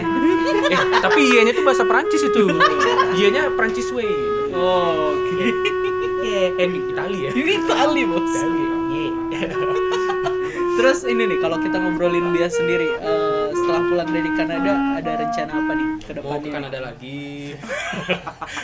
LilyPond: \new Staff \with { instrumentName = "clarinet" } { \time 4/4 \tempo 4 = 120 e'4. fis'8 gis'4 fis'4 | gis'4 fis'2. | gis'4 fis'2.~ | fis'2. e'4~ |
e'2. fis'4~ | fis'4 f'4 fis'4 dis'4 | f'4 ais'4 gis'4 f'4 | dis'4 cis'4 ais4 dis'4 | }